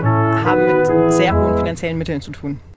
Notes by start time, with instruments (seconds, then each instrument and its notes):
0.00 tuba A2, trombone C#4, horn E4, trumpet A4
0.42 tuba D#3, trombone B3, trumpet B4
0.48 horn F#4
0.87 tuba E3, horn E4, trumpet G#4
1.27 tuba E2, trombone G#3, horn B3, trumpet E4